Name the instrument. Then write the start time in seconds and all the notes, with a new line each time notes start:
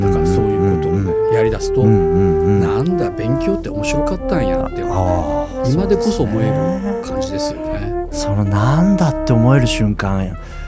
horn
0.00 G4
1.04 A4
1.59 G4
2.86 F4
3.11 E4
3.66 D4
4.17 C4
4.71 F4
4.97 D#4
5.22 D4
5.49 C4
5.71 A#3
6.28 C4
6.80 A#3
7.03 C4
7.28 D4
7.54 D#4
7.81 F4
8.11 D4
8.37 D#4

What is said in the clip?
だからそういうことをねやりだすとなんだ勉強って面白かったんやっていうのがね今でこそ思える感じですよね。そのなんだって思える瞬間